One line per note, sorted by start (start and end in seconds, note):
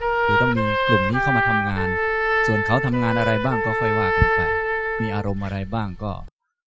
0.00 0.55 A#4
0.55 1.13 C5
1.13 1.71 G4
1.75 2.92 A4
2.92 3.50 B4
3.50 5.26 A4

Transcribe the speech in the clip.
คือต้องมีกลุ่มนี้เข้ามาทำงานส่วนเขาทำงานอะไรบ้างก็ค่อยว่ากันไปมีอารมณ์อะไรบ้างก็